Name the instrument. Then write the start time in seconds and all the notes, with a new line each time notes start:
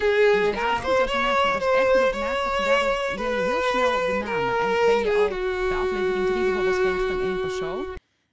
violin
0.00 G#4
0.54 A#4
0.83 C5
1.07 C#5
1.60 C5
2.12 C#5
3.17 B4
4.26 A#4
5.04 G#4
5.30 F#4